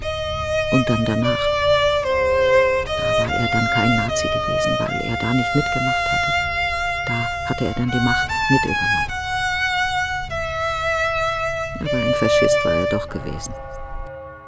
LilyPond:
\new Staff \with { instrumentName = "violin" } { \time 4/4 \tempo 4 = 147 dis''2. d''4~ | d''4 c''2 dis''4 | f''2 dis''2 | f''1~ |
f''2.~ f''16 fis''8.~ | fis''16 a''4 gis''4 fis''4.~ fis''16~ | fis''4~ fis''16 e''2~ e''8.~ | e''4 d''2. | }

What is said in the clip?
Und dann danach. Da war er dann kein Nazi gewesen, weil er da nicht mitgemacht hatte. Da hatte er dann die Macht mit übernommen. Aber ein Faschist war er doch gewesen.